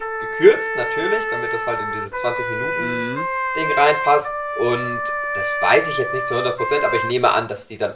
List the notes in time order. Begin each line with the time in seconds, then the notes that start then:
0.00 A4
2.11 B4
3.16 C5
4.23 D5
6.58 C5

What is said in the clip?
gekürzt, natürlich, damit das halt in dieses 20 Minuten mhm. Ding reinpasst. Und das weiß ich jetzt nicht zu 100%, aber ich nehme an, dass die dann